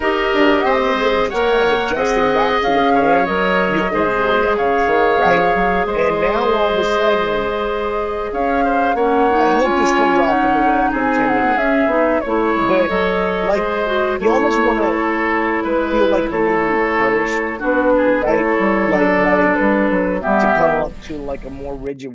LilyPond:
<<
  \new Staff \with { instrumentName = "flute" } { \time 4/4 \tempo 4 = 92 dis''2 fis''2 | f''4 dis''2 f''4~ | f''4 dis''2.~ | dis''8. f''4 fis''4 gis''4 fis''16~ |
fis''8. gis''8 fis''8 e''4 cis''4 dis''16~ | dis''4.~ dis''16 cis''2~ cis''16 | b'4 cis''2 b'4 | cis''4 d''4 b'4 e''4 | }
  \new Staff \with { instrumentName = "oboe" } { \time 4/4 ais'4 c''4 cis''4 dis''4~ | dis''8 cis''4. c''4 cis''4~ | cis''4 c''2.~ | c''8. cis''8 c''8 cis''2~ cis''16~ |
cis''8. gis'2 cis''4~ cis''16~ | cis''8. c''4 cis''4 a'4~ a'16 | b'4 a'2 fis'8 gis'8 | a'2. g'4 | }
  \new Staff \with { instrumentName = "clarinet" } { \time 4/4 g'4. gis'8 ais'4 gis'4~ | gis'4 ais'4 gis'2~ | gis'1~ | gis'4.~ gis'16 cis'8 dis'8 f'4 dis'16~ |
dis'4.~ dis'16 cis'8 dis'8 e'4 a'16~ | a'8. gis'8 fis'8 e'2~ e'16~ | e'2. d'4 | e'4 d'2 b4 | }
  \new Staff \with { instrumentName = "bassoon" } { \time 4/4 dis'8 d'8 c'4 ais4 c'4 | cis'4 fis4 gis4 cis8 dis8 | f8 fis8 gis2.~ | gis8. cis'4 ais4 cis'4~ cis'16~ |
cis'8. c'4 cis'8 b8 a8 gis8 fis16~ | fis8. gis4 a2~ a16 | gis4 a2 b4 | a8 g8 fis4 g8 fis8 g8 e8 | }
>>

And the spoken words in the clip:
but rather than just kind of adjusting back to the plan, you overreact, right? And now all of a sudden, I hope this comes off in the way I'm intending it. But like, you almost want to feel like you need to be punished, right? Like, like to cuddle up to like a more rigid